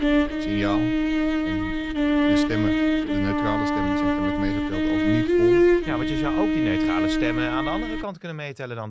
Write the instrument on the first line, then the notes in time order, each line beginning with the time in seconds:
viola
0.00 D4
0.29 D#4
1.94 D4
2.49 D#4
3.07 D4
4.71 D#4
5.27 F4
5.82 D#4